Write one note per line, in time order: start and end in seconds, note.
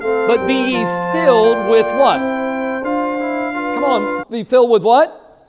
0.00 0.36 A3
0.00 0.70 C4
0.00 0.34 A4
0.00 0.35 F5
0.34 0.71 G3
0.34 0.69 A#4
0.34 0.70 G5
0.70 1.42 F3
0.70 2.11 F4
0.70 1.42 C5
0.70 1.43 A5
1.42 2.12 A#3
1.42 2.12 D5
1.42 2.84 G5
2.11 2.82 C4
2.11 2.82 E4
2.11 3.53 C5
2.82 4.23 D4
2.82 3.18 F4
2.82 4.23 F5
3.19 3.54 E4
3.54 4.23 F4
3.54 4.23 B4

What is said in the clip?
but be ye filled with what? Come on, be filled with what?